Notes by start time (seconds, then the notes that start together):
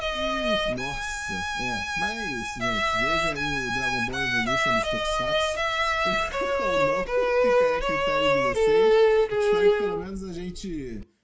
0.00 D#5
0.77 G#5
2.60 E5
3.35 G#5
4.12 F#5
4.46 E5
4.83 D#5
5.56 E5
6.31 C#5
7.07 B4
7.80 C#5
8.54 A4
9.29 G#4